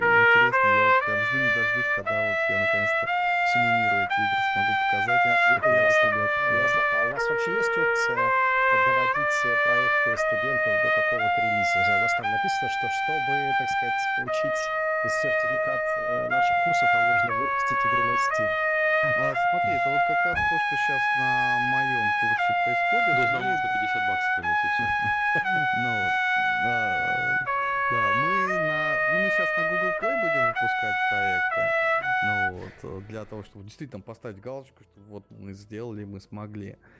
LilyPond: \new Staff \with { instrumentName = "trumpet" } { \time 4/4 \tempo 4 = 59 ais'8 c''8 d''4 e''4 f''4 | g''4 f''8 dis''8 d''4 ais'4 | c''4 d''4 dis''4 f''4 | g''2 dis''2 |
f''4 cis''4 dis''4 f''4 | gis''2 f''4 fis''4 | gis''4 fis''2 cis''4 | dis''4. e''8 fis''4 e''8 fis''8 | }